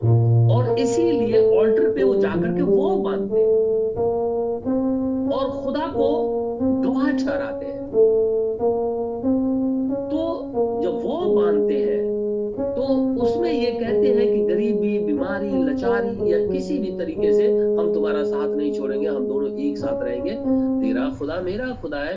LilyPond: \new Staff \with { instrumentName = "tuba" } { \time 4/4 \tempo 4 = 91 ais,4 ais4 a4 g8 f8 | g4 a4 ais4 c'4 | cis'4 ais4 c'4 cis'4 | a4 ais4 c'4 cis'4 |
ais4 gis2 cis'8 c'8 | ais4 gis2 cis'8 c'8 | ais8 gis8 fis4 gis2~ | gis2 cis'4 c'4 | }